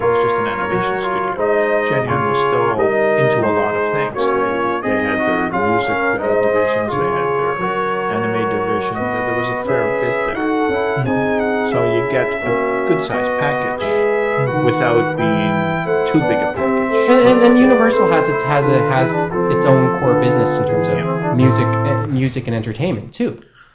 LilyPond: <<
  \new Staff \with { instrumentName = "trumpet" } { \time 4/4 \tempo 4 = 87 cis''2 dis''4 cis''4 | dis''4 c''4 cis''4 dis''4 | f''4 dis''4 cis''2~ | cis''4 dis''4 e''4 fis''4 |
gis''8 fis''8 e''2 dis''4 | e''4 fis''4 g''4 fis''4 | e''4 d''4 c''4 b'4 | a'2 gis'4 a'4 | }
  \new Staff \with { instrumentName = "horn" } { \time 4/4 ais'2 c''4 gis'4 | ais'4 gis'4 fis'8 f'8 dis'4 | gis'8 ais'8 c''4 gis'4 ais'4~ | ais'4 b'2 a'4 |
gis'2 fis'4 b'4~ | b'2. c''8 d''8 | g'8 c''8 a'8 b'4 a'4 gis'8 | a'4 f'4 e'2 | }
  \new Staff \with { instrumentName = "trombone" } { \time 4/4 f'4 fis'8 f'8 dis'4 f'4 | dis'2 cis'4 gis'8 fis'8 | f'8 cis'8 dis'8 gis'8 f'4 fis'4~ | fis'2 gis'4 fis'8 e'8 |
dis'4 e'4 cis'4 fis'4 | gis'4 fis'4 e'4. d'8 | c'4. b8 c'8 e'8 f'8 e'16 d'16 | c'4 b4. c'16 d'16 c'4 | }
  \new Staff \with { instrumentName = "tuba" } { \time 4/4 ais4 fis4 gis4 cis4 | g4 gis4 ais4 c'4 | cis'4 gis4 cis4 fis4~ | fis4 b4 cis'4 dis'8 cis'8 |
c'4 cis'4 ais4 b4 | gis4 dis4 e4 a8 b8 | c'8 a8 fis8 gis8 a4 d8 e8 | f4 d4 e4 a,4 | }
>>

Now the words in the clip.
Well, it's just an animation studio. Geneon was still into a lot of things. They they had their music uh, divisions, they had their anime division. There, there was a fair bit there. So you get a good sized package without being too big a package. And, and, and Universal has its has a has its own core business in terms of Yeah. music, uh, music and entertainment too.